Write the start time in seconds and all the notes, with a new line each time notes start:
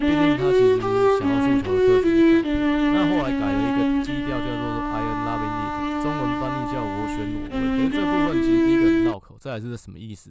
0.00 D4
0.38 F#4
0.81 G4
1.21 C#4
1.65 F#4
2.03 E4
2.43 D4
3.24 C#4
4.06 D4
7.50 C4
7.91 D4
8.31 E4